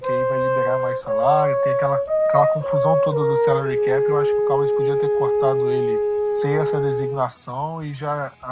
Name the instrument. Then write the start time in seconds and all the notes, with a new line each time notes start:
horn
0.01 C5
1.05 C#5
2.07 D#5
2.60 C#5
3.11 A#4
3.61 G#4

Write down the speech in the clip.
Que aí vai liberar mais salário, tem aquela aquela confusão toda do salary cap, eu acho que o Cowboys podia ter cortado ele sem essa designação e já,